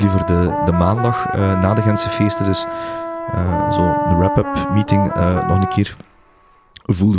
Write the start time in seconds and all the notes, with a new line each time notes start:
0.00 E4
0.48 D4
0.70 E4
0.96 F#4
1.39 E4
3.50 D4
4.41 C#4
4.86 D4
5.08 E4
5.35 F#4